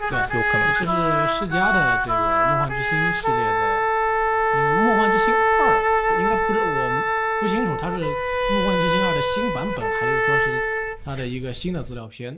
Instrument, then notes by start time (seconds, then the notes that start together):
oboe
0.00 G#4
0.11 F#4
0.29 G#4
0.85 E4
1.50 F#4
2.07 E4
2.69 G#4
3.23 A4
8.01 B4
9.80 A4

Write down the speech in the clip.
对，有可能这是。世嘉的这个《梦幻之星》系列的，应该《梦幻之星二》的，应该不是我不清楚它是《梦幻之星二》的新版本，还是说是它的一个新的资料片。